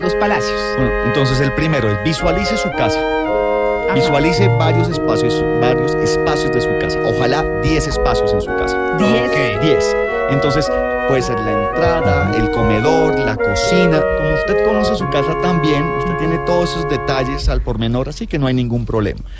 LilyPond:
<<
  \new Staff \with { instrumentName = "trumpet" } { \time 4/4 \tempo 4 = 110 dis''1 | f''4 g''4 f''2~ | f''4 dis''2.~ | dis''2.~ dis''8 fis''8~ |
fis''8 dis''4 e''2 dis''8~ | dis''8 cis''4 dis''8 f''8 fis''4.~ | fis''8 f''4 dis''2 cis''8~ | cis''1 | }
  \new Staff \with { instrumentName = "horn" } { \time 4/4 c''1 | cis''8 c''8 ais'4 c''4 ais'4~ | ais'8 gis'8 fis'2.~ | fis'2~ fis'8 gis'4 fis'8~ |
fis'4. b'4 cis''4. | b'8 ais'8 cis''8 b'4 ais'4 gis'8~ | gis'8 cis''2 c''4 gis'8~ | gis'1 | }
  \new Staff \with { instrumentName = "trombone" } { \time 4/4 gis'1~ | gis'4 dis'2. | d'4 ais2.~ | ais2~ ais8 b4 cis'8~ |
cis'4. gis'4 fis'4.~ | fis'2. f'8 dis'8~ | dis'8 ais'2 gis'8 fis'8 f'8~ | f'1 | }
  \new Staff \with { instrumentName = "tuba" } { \time 4/4 gis1 | cis'4 dis'4 gis4 ais4 | ais,4 dis2.~ | dis2~ dis8 gis4 ais8~ |
ais8 b8 ais8 gis4 ais4 b8~ | b8 fis8 ais8 b8 cis'8 dis'8 cis'8 c'8~ | c'8 ais8 gis8 fis4 gis4 cis8~ | cis1 | }
>>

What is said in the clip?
Los palacios. Bueno, entonces el primero es visualice su casa. Ajá. Visualice varios espacios, varios espacios de su casa. Ojalá 10 espacios en su casa. Diez. 10. Entonces, puede ser la entrada, el comedor, la cocina. Como usted conoce su casa tan bien, usted tiene todos esos detalles al pormenor, así que no hay ningún problema.